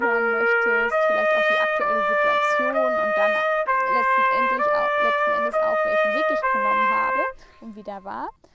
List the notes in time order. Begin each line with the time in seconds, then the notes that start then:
0.00 A#4
0.91 D#5
1.80 D5
2.74 D#5
3.66 C5
4.58 D5
5.52 D#5
6.42 C5